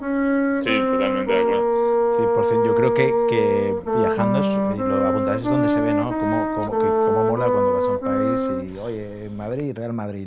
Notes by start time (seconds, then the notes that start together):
0.00 C#4
0.64 C4
1.26 A#3
3.85 A3
4.16 G3
4.76 C4
5.43 D4
6.08 D#4
6.70 A3
7.34 B3
8.00 C4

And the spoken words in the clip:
Sí, totalmente de acuerdo. 100%. Yo creo que, que viajando, y lo apuntarás, es donde se ve, ¿no? Cómo, cómo, que, cómo mola cuando vas a un país y, oye, Madrid, Real Madrid,